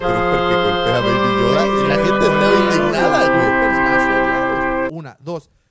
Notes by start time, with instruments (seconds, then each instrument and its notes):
0.00 bassoon F3, clarinet G#4, oboe C5, flute F5
0.98 bassoon G3, clarinet G4, flute D5
1.96 oboe B4
2.44 clarinet F4
2.93 bassoon C3, clarinet E4, oboe G4, flute C5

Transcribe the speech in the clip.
trooper que golpea a Baby Yoda Güey, y la gente está indignada, los güey. troopers más odiados. Una, dos.